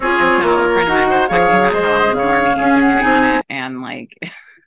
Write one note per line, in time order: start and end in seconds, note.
0.00 0.19 C#4
0.00 0.86 F4
0.00 0.44 G#4
0.00 0.85 C#5
0.19 0.40 C4
0.42 0.85 A#3
0.42 1.09 A#4
0.86 1.29 D#4
0.86 1.28 F#4
0.86 1.27 F#5
1.09 1.28 C5
1.27 1.51 F3
1.27 2.55 G#4
1.27 1.71 C#5
1.27 1.70 F5
1.51 1.72 F#3
1.72 2.13 G#3
1.72 2.15 C5
1.72 2.14 D#5
2.13 2.55 C#3
2.13 2.57 C#5
2.13 2.78 F5
2.55 2.98 C#4
2.55 3.02 C#4
2.55 3.41 G#4
2.79 3.01 F#5
2.99 3.41 C4
2.99 3.41 D#4
2.99 3.41 G#5